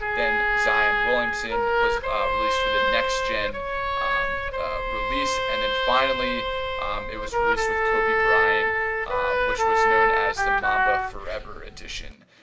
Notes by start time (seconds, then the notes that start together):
0.00 G#4
1.50 A#4
2.02 C5
3.52 C#5
4.51 C5
7.32 A#4
7.55 A4
9.09 B4
9.58 A4
10.36 G4
10.61 F#4